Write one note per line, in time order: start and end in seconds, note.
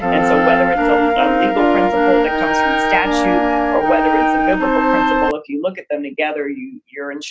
0.00 0.77 F3
0.00 0.74 C4
0.00 0.76 A4
0.00 2.24 F5
0.74 1.14 A#3
0.74 1.12 D4
0.74 4.56 A#4
1.14 1.52 C4
1.14 1.53 D#4
1.53 1.90 D4
1.53 1.92 F4
1.90 2.28 A#3
1.90 2.26 D4
2.24 3.02 D#4
2.24 3.03 D#4
2.24 3.00 G5
3.03 3.79 D4
3.03 3.79 G#5
3.09 3.80 A#3
3.79 5.31 D#4
3.79 4.59 D#4
3.79 4.55 G5
4.59 5.31 C4
4.59 5.31 C5
4.59 5.31 A5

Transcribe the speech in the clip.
And so, whether it's a, a, legal principle that comes from a statute or whether it's a biblical principle, if you look at them together, you you're